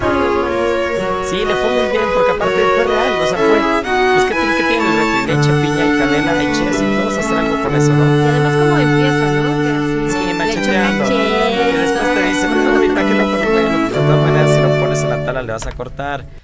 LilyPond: <<
  \new Staff \with { instrumentName = "violin" } { \time 4/4 \tempo 4 = 125 cis''2. dis''4 | b'4 cis''4 dis''4 e''4 | fis''4 gis''4 a''4 fis''4~ | fis''2 e''2 |
fis''1~ | fis''4 a''4 g''8 fis''8 e''4 | fis''2. e''4~ | e''4 d''2. | }
  \new Staff \with { instrumentName = "viola" } { \time 4/4 gis'4 ais'2 b'4~ | b'4 ais'4 b'4 a'8 gis'8 | fis'4 b'4 cis''4 a'4~ | a'4 b'2 a'4~ |
a'1~ | a'2 b'2 | ais'4 b'4 fis'4 b'4 | a'8 e'8 fis'2. | }
  \new Staff \with { instrumentName = "clarinet" } { \time 4/4 f'2 fis'2 | gis'4 fis'2 e'4 | b4 e'2 d'4~ | d'2. cis'4 |
d'1~ | d'2. cis'8 b8 | cis'4 d'2. | cis'4 a2. | }
  \new Staff \with { instrumentName = "double bass" } { \time 4/4 cis'4 ais4 fis4 b4 | gis4 fis4 b4 cis'4 | dis'4 e'4 a4 d4 | d'8 cis'8 b8 a8 g4 a4 |
d1~ | d4 fis4 g2 | fis4 b4 a4 g4 | a4 d2. | }
>>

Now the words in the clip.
fue de los más vistos. Sí, le fue muy bien, porque aparte fue real. O sea, fue. Pues, ¿qué tiene, qué tiene el refri? Leche, piña y canela y cheas. Y pues vamos a hacer algo con eso, ¿no? Y además, como empieza, ¿no? Que así. Sí, macheteando. que después te dicen, uy, ¿para qué lo cortas? Bueno, pues de todas maneras, si lo pones en la tala, le vas a cortar.